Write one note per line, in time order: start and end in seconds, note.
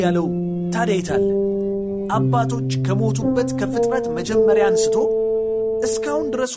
0.00 1.07 F3
1.08 2.13 G3
2.13 3.20 C3
3.21 3.73 C4
3.73 4.26 A#3
4.31 6.43 A3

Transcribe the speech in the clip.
ያለው ታዲያ የታለ? አባቶች ከሞቱበት ከፍጥረት መጀመሪያ አንስቶ እስካሁን ድረስ